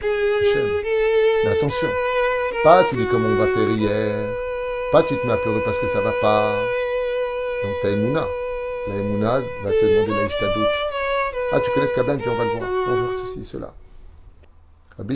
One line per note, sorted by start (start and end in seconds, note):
0.01 0.83 G#4
0.83 1.67 A4
1.68 2.51 B4
2.51 2.93 A#4
2.94 3.78 F#4
3.79 9.66 B4
9.68 10.08 A4
10.08 10.29 C#5
10.29 10.91 D5
10.91 11.32 C#5
11.32 12.16 B4
12.19 12.60 A#4
12.60 13.44 F#4